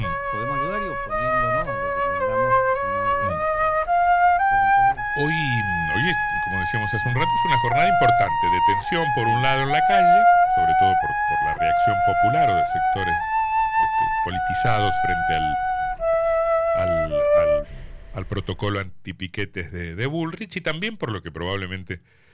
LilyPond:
\new Staff \with { instrumentName = "flute" } { \time 4/4 \tempo 4 = 109 cis''2 dis''4 cis''4 | c''4 cis''4 dis''4 f''4 | g''4 gis''2.~ | gis''4 ais''4 f''4 ais''4 |
gis''4. fis''8 f''4 fis''4 | gis''4 f''2 fis''8 gis''8 | a''2 fis''2~ | fis''4 e''2 d''4 | }